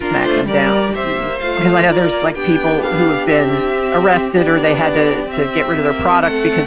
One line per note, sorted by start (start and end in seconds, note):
0.00 0.24 A#3
0.00 0.47 D4
0.00 0.46 F4
0.00 0.22 A#4
0.22 0.45 A3
0.22 0.45 C5
0.45 0.91 G3
0.45 1.41 G4
0.45 0.93 A#4
0.45 0.94 D5
0.94 1.17 C4
0.94 1.88 C5
0.94 1.39 E5
1.17 1.40 A#3
1.39 1.88 A3
1.39 2.35 F4
1.39 1.86 F5
1.87 2.35 A#3
1.87 2.34 A#4
1.87 2.33 D5
2.34 3.29 B3
2.34 3.74 D4
2.34 6.20 G4
2.34 2.81 G5
2.82 3.26 F5
3.26 4.35 C4
3.26 4.32 E5
3.74 4.33 C4
4.34 5.26 B3
4.34 5.28 D4
4.34 5.30 D5
5.26 5.73 C4
5.26 6.66 C4
5.26 6.21 E5
5.76 6.23 A#3
6.20 6.66 A3
6.20 6.66 A4
6.20 6.66 F#5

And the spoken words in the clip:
smack them down mm-hmm. because I know there's like people who have been arrested or they had to to get rid of their product because